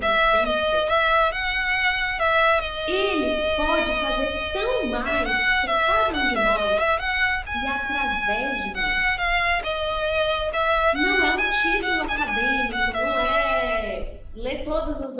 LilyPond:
\new Staff \with { instrumentName = "violin" } { \time 4/4 \tempo 4 = 137 e''4 dis''4 e''4 fis''4~ | fis''4 e''4 dis''2~ | dis''2.~ dis''8 e''8 | fis''4 e''4 fis''8 e''8 dis''8 e''8 |
fis''4 gis''2. | fis''4 f''4 dis''2 | e''4 fis''4 gis''4 fis''8 gis''16 a''16 | gis''4 fis''8 e''2~ e''8 | }